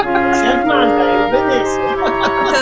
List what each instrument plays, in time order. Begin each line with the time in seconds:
0.00 bassoon C#4, clarinet F4, oboe G#4, flute F5
0.64 bassoon D4, clarinet G#4, oboe A#4
1.30 bassoon D#4, clarinet G4, flute G5
1.63 oboe C5, flute G#5
1.94 bassoon E4, oboe C#5, flute A#5